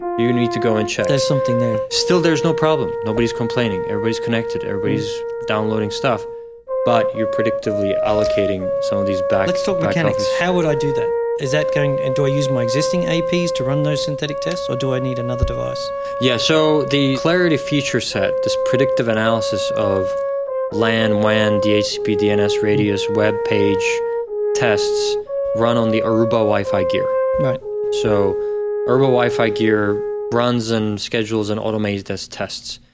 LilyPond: \new Staff \with { instrumentName = "horn" } { \time 4/4 \tempo 4 = 63 f'4 c''4 ais'2~ | ais'2. c''8 cis''8 | dis''4 cis''4. c''8 ais'4 | c''2. cis''4~ |
cis''2. c''4 | cis''4. c''16 ais'16 c''4 gis'4 | ais'4. gis'4 cis''4. | c''4 gis'2. | }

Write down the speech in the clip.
You need to go and check. There's something there. Still, there's no problem. Nobody's complaining. Everybody's connected. Everybody's Hmm. downloading stuff. But you're predictively allocating some of these back. Let's talk back mechanics. office- How would I do that? Is that going, and do I use my existing APs to run those synthetic tests, or do I need another device? Yeah, so the Clarity feature set, this predictive analysis of LAN, WAN, DHCP, DNS, radius, web page tests run on the Aruba Wi Fi gear. Right. So Aruba Wi Fi gear runs and schedules and automates these tests.